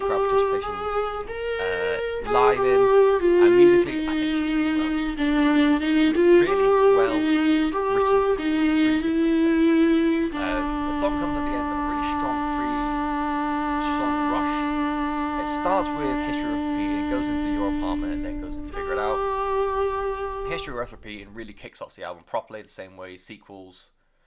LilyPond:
\new Staff \with { instrumentName = "viola" } { \time 4/4 \tempo 4 = 93 g'4 gis'4 ais'4. gis'8 | g'4 f'4 dis'2 | d'4 dis'8 f'8 g'4 dis'4 | g'4 dis'4 e'2 |
d'1~ | d'1~ | d'1~ | d'4 g'2. | }